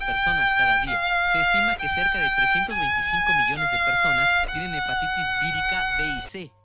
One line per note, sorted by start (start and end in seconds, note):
0.00 0.87 G5
0.87 1.76 F5
1.78 2.68 G5
2.70 3.56 G#5
3.56 4.46 F5
4.47 6.26 F#5